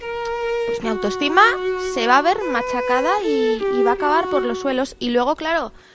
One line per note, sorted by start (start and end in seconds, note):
0.00 0.80 A#4
0.83 2.40 F#4
2.40 3.20 B4
3.23 3.59 A4
3.59 3.98 G4
3.98 4.78 F#4